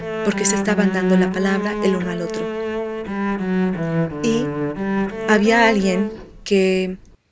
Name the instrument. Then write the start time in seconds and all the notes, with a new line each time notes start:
cello
0.00 A3
0.31 G3
0.65 F#3
1.32 G#3
2.02 A3
3.07 G3
3.39 F#3
3.76 E3
4.10 D3
4.75 G3
5.10 A3
5.44 C4
5.80 A3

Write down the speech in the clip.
porque se estaban dando la palabra el uno al otro. Y había alguien que